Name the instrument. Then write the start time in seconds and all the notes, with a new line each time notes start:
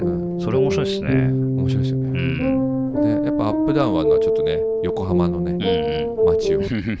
tuba
0.00 F3
0.52 G3
1.07 C3
2.39 C4
2.94 D4
3.49 D#4
4.01 A3
5.08 F3
5.63 A#3
6.16 A3
6.43 G3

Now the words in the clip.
はいそれ面白いですね。面白いですよね、うん。でやっぱアップダウンはのはちょっとね横浜のねうんうん。街を